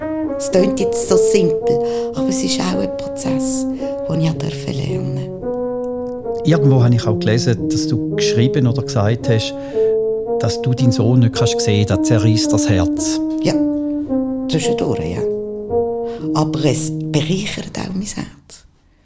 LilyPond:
\new Staff \with { instrumentName = "tuba" } { \time 4/4 \tempo 4 = 111 dis'8 cis'8 c'8 ais8 a4 ais4 | c'4 cis'4 c'4 cis'4 | cis4 fis4 b4. ais8 | gis8 fis8 f4 dis4 gis4 |
cis4 cis'4 a4 ais4 | c'4 ais4 dis'4 d'4 | dis'4 d'4 c'4 ais4 | gis4 ais4 dis2 | }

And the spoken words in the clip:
Es klingt jetzt so simpel, aber es ist auch ein Prozess, den ich lernen durfte. Irgendwo habe ich auch gelesen, dass du geschrieben oder gesagt hast, dass du deinen Sohn nicht kannst sehen kannst, das zerreißt das Herz. Ja, zwischendurch, ja. Aber es bereichert auch mein Herz.